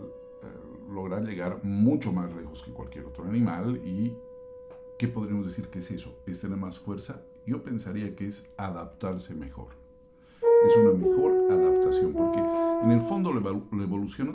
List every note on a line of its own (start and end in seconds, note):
0.00 10.38 B4
10.42 11.00 A#4
11.01 12.13 F#4
12.13 13.29 E4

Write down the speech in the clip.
eh, lograr llegar mucho más lejos que cualquier otro animal y ¿qué podríamos decir que es eso? ¿Es tener más fuerza? Yo pensaría que es adaptarse mejor. Es una mejor adaptación, porque en el fondo la evolución no